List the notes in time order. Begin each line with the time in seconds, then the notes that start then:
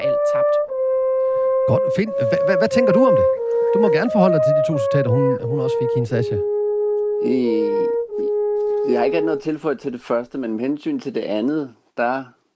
0.00 D5
0.68 C5
2.04 C#5
2.69 C5
3.36 A#4
4.05 D#5
4.72 C#5
5.05 B4
5.40 A#4
6.09 G#4
7.44 A#4
8.08 G#4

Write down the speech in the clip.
alt tabt. Godt. Fint. Hvad, hvad, hvad tænker du om det? Du må gerne forholde dig til de to citater, hun, hun også fik, hende Sasha. Øh, jeg har ikke noget tilføjet til det første, men med hensyn til det andet, der